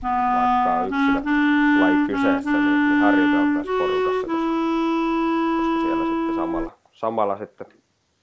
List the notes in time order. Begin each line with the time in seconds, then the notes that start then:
0.02 B3
0.89 C#4
1.23 D4
2.09 C#4
2.43 D4
3.64 F#4
4.25 E4